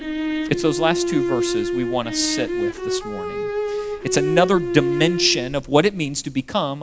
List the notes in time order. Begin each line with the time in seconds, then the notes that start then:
0.00 D#4
0.50 F4
2.04 D#4
2.47 F4
2.77 F#4
3.00 G#4
4.02 F#4
4.52 F4